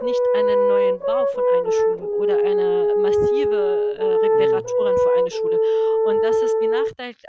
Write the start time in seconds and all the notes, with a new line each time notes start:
0.00 B4
1.00 C#5
1.34 B4
1.64 A4
2.01 G#4
3.97 A4
4.64 B4
5.31 A4